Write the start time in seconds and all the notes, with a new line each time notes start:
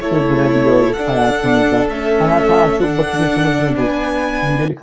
0.00 A3 E4 A4 C#5
0.92 D4 F#5
0.99 D4
1.89 A3 C#4 E5
2.80 D4 F#5
3.75 B3 B4 G#5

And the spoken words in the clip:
sığdırabiliyoruz hayatımızda, hayata az çok bakış açımız nedir, gündelik